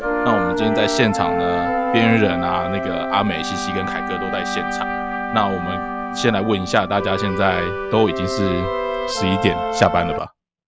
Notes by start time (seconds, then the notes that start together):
0.00 A#3 D4 F4 D5
0.57 G4 E5
1.06 A3 C4 A4 F5
1.64 B3
2.15 C4 G4 E5
3.21 G3 B3 D5
6.96 G4 B4
8.05 C4 C5 E5
8.60 B3
9.14 A3 A4 F5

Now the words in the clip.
那我们今天在现场呢，边缘人啊，那个阿美、西西跟凯哥都在现场。那我们先来问一下大家，现在都已经是十一点下班了吧？